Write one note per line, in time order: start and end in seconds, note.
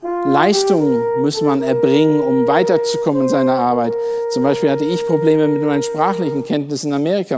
0.03 0.51 F4
0.51 0.77 G4
0.78 1.30 A#4
1.33 1.57 A4
1.57 3.12 A#4
3.12 3.64 C5
3.69 6.55 A#4